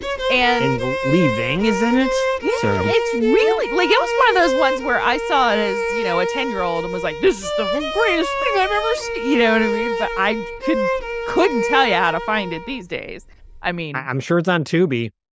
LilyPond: \new Staff \with { instrumentName = "violin" } { \time 4/4 \tempo 4 = 150 cis''8 c''8 ais'4 c''2 | ais'4 c''4 ais'2 | a'4 ais'2 c''4 | ais'1~ |
ais'2~ ais'8 d''4 dis''8~ | dis''8 cis''4 dis''4 ais'4.~ | ais'2~ ais'8 c''4 ais'8~ | ais'1 | }